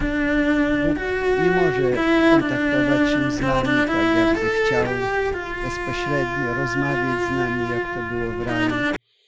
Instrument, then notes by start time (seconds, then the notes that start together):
cello
0.00 D4
0.96 F#4
1.95 E4
2.40 D4
3.42 C4
3.65 D4
3.87 E4
4.35 A4
4.85 G4
5.33 F4
8.48 D#4
8.70 D4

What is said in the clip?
Bóg nie może kontaktować się z nami tak, jakby chciał bezpośrednio rozmawiać z nami, jak to było w raju.